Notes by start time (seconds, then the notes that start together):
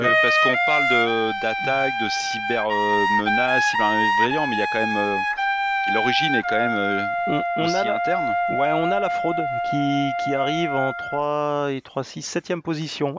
0.02 D#5
0.53 F5
1.06 G5
2.68 A#5
3.25 G5
3.48 G#5
3.74 A#5
4.29 G#5
5.36 G5
6.42 F5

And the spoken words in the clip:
que, parce qu'on parle d'attaques, de, cyber euh, menaces, cyber mais il y a quand même. Euh, l'origine est quand même on, aussi a interne. Ouais, on a la fraude qui, qui arrive en 3 et 3, 6, 7e position,